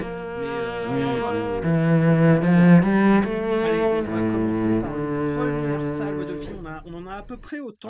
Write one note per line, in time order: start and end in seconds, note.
0.00 1.62 A#3
1.63 2.42 E3
2.42 2.82 F3
2.82 3.23 G3
3.24 4.05 A3
4.06 4.83 A2
4.83 6.45 D3